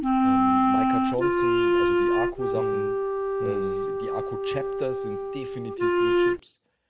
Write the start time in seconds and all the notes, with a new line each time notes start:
0.00 C4
1.18 F4
2.32 G4
5.77 F4